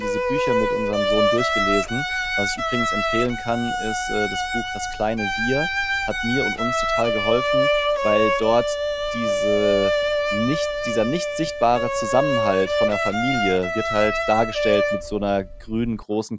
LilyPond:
\new Staff \with { instrumentName = "violin" } { \time 4/4 \tempo 4 = 128 b'2 d''4 e''4 | fis''4. e''4. fis''4~ | fis''2. g''4~ | g''4 fis''4 e''4 d''4~ |
d''4 cis''4 d''2~ | d''1~ | d''4 cis''2 d''8 e''8 | f''4 e''2 d''4 | }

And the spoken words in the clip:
diese Bücher mit unserem Sohn durchgelesen. Was ich übrigens empfehlen kann, ist äh, das Buch Das kleine Wir, hat mir und uns total geholfen, weil dort diese nicht, dieser nicht sichtbare Zusammenhalt von der Familie wird halt dargestellt mit so einer grünen, großen,